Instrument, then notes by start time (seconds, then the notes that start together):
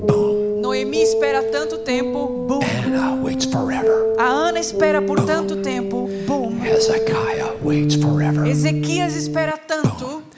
tuba
0.00 G#3
0.92 A3
1.87 B3
2.84 C4
3.79 A3
4.72 G3
6.64 A3
7.61 D3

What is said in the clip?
Boom. Noemi espera tanto tempo. Bum. Anna waits forever. A Ana espera por tanto tempo. Bum. Hezekiah waits forever. Ezequias espera tanto.